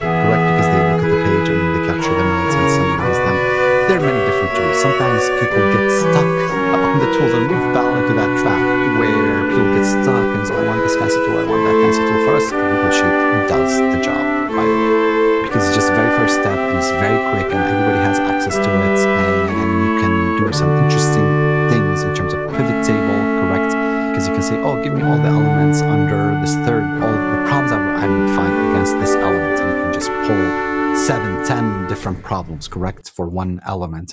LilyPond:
<<
  \new Staff \with { instrumentName = "trumpet" } { \time 4/4 \tempo 4 = 60 e''4 b'4 cis''4 d''4 | e''4 d''4 cis''4 b'4~ | b'2.~ b'8 c''8~ | c''8 d''4 e''4 c''4 d''8~ |
d''8 e''4 g''4 e''4 cis''8~ | cis''8 d''2 e''4.~ | e''4 fis''2 d''4 | b'4 d''4 a'2 | }
  \new Staff \with { instrumentName = "violin" } { \time 4/4 gis'2 ais'4 b'4 | cis''4. b'4 ais'4 fis'8~ | fis'4. g'4 b'4 a'8~ | a'8 g'2 a'4 g'8~ |
g'2~ g'8 b'4 a'8~ | a'1~ | a'1 | g'2 fis'2 | }
  \new Staff \with { instrumentName = "clarinet" } { \time 4/4 b4 e'2 fis'4 | g'8 fis'4 g'4 cis'8 e'8 d'8~ | d'2~ d'8 e'4.~ | e'8 d'4 c'8 d'8 e'4 d'8~ |
d'8 c'4 d'4 g'4 e'8~ | e'8 fis'2 cis'4.~ | cis'4 d'2.~ | d'1 | }
  \new Staff \with { instrumentName = "double bass" } { \time 4/4 e2 dis8 cis8 b,8 b8~ | b8 ais8 b8 g8 e8 fis4 b,8~ | b,8 b8 a8 g4 gis4 a8~ | a8 b4 c'4 a4 b8~ |
b8 c'4 b4 g4 a8~ | a8 d2 a4.~ | a4 d2 fis4 | g8 a8 b8 c'8 d'2 | }
>>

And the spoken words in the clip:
correct? Because they look at the page and they capture the notes and summarize them. There are many different tools. Sometimes people get stuck on the tools and we fell into that trap where people get stuck and so I want this fancy tool. I want that fancy tool. For us, a Google Sheet does the job, by the way because it's just very first step and it's very quick and everybody has access to it and you can do some interesting things in terms of pivot table, correct? Because you can say, oh, give me all the elements under this third, all the problems I've identified against this element. And you can just pull seven, ten different problems, correct, for one element.